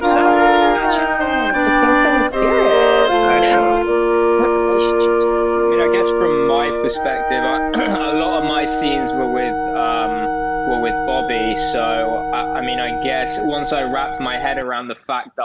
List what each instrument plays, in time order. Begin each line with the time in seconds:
0.00 bassoon D4, clarinet F4, oboe A#4, flute F5
0.77 clarinet D#4, bassoon D#4, flute G5
1.19 oboe C5
1.53 bassoon B3, clarinet D4, oboe D5
2.32 bassoon C4, clarinet G4, oboe C5, flute D#5
2.70 bassoon A#3
3.07 bassoon A3, clarinet F4, flute F5
3.82 bassoon A#3, oboe A#4, flute D5
6.92 clarinet D#4, bassoon D#4, flute G5
7.72 flute F#5
9.24 bassoon D#3